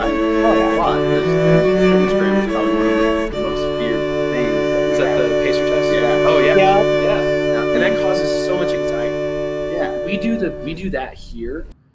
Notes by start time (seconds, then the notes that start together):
0.00 A3 E4 A4 C#5
0.82 D3 F#4 D5
1.24 E3
1.65 F#3
2.10 G3
2.45 A3 E4 C#5
3.31 D3 F#4 D5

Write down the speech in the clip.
I Oh yeah. a lot. There's and the FitnessGram is probably one of the, the most feared things that we Is that have. the pacer test? Yeah. Oh yeah. Yep. Yeah. Uh, And that causes so much anxiety. yeah. We do the we do that here